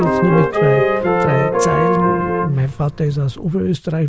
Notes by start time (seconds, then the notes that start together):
0.00 C4 D#4 G4 C5
0.25 A#3 C#4
0.52 G#3 G#4 C5 D#5
0.75 G3
1.02 F3 A4 F5
1.27 D#5
1.52 A#3 F4 C#5
1.77 A#4
2.01 F3 C5
2.25 A4